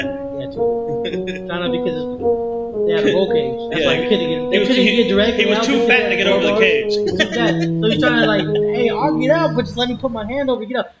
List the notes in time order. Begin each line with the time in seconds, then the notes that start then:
0.00 C#4
0.56 A#3
1.11 F#3
1.64 B3
2.21 A#3
2.72 G#3
3.27 A#3
3.83 B3
5.71 A#3
6.27 B3
6.55 A3
6.81 G#3
7.10 F#3
7.36 E3
7.94 D#3
8.45 G#3
8.99 D#3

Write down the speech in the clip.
yeah, two. people. Trying to because it's, they had a roll cage. That's Yeah, why they couldn't get. he They couldn't he- get directly He was out too fat to get over the cage. He's too fat. So he's trying to like, hey, I'll get out, but just let me put my hand over, get out.